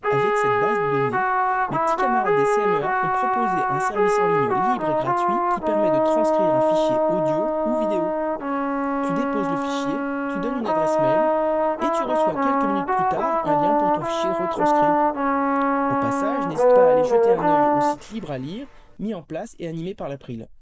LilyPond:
\new Staff \with { instrumentName = "trombone" } { \time 4/4 \tempo 4 = 107 gis'2 fis'4 e'8 fis'8 | gis'4 fis'2 gis'4 | fis'8 dis'8 f'4 dis'2~ | dis'2. cis'4~ |
cis'2. dis'4~ | dis'4 e'8 dis'8 cis'4 fis'8 e'8 | d'4 e'4 d'4 cis'4~ | cis'4. b4 ais8 d'4 | }